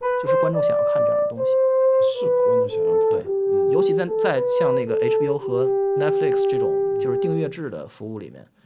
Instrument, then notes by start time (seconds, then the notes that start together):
horn
0.01 B4
0.25 C5
0.53 D5
1.37 C5
2.14 B4
2.69 A4
3.25 G4
4.07 A4
4.33 B4
4.86 A4
5.40 G4